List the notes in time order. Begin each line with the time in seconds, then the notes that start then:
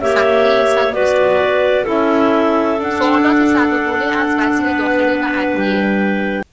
0.00 A#3 G4 C#5 E5
0.92 B3 F#4 B4 D5
1.84 C#4 E4 A4 E5
2.78 D4 F#5
4.62 B3 B4
5.54 G3 G5